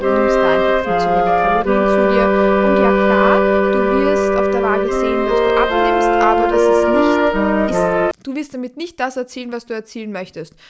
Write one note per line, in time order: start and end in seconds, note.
0.00 0.82 C4
0.00 0.81 G4
0.00 1.22 C5
0.00 0.82 D#5
0.83 1.64 F3
0.83 1.63 G#4
0.83 1.65 F5
1.26 1.65 D5
1.63 4.88 G3
1.63 5.69 G4
1.63 4.86 B4
1.63 4.88 D5
4.86 5.28 C4
4.86 6.49 C5
4.86 5.69 D#5
5.28 5.68 A#3
5.68 6.49 A3
5.68 7.29 F4
5.68 6.51 F5
6.50 6.90 A#3
6.50 7.73 A#4
6.50 7.32 D5
6.92 7.32 D4
7.29 7.69 G3
7.29 7.69 D#4
7.29 8.11 D#5
7.69 8.10 F3
7.69 8.11 F4
7.69 8.11 A4